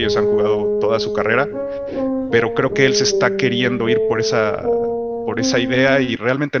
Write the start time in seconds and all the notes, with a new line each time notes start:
0.00 G#3
1.52 C#4
1.94 C4
2.30 A#3
2.70 G#3
3.08 G3
3.84 A3
4.62 A#3
5.38 C4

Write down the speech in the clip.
ellos han jugado toda su carrera, pero creo que él se está queriendo ir por esa, por esa idea y realmente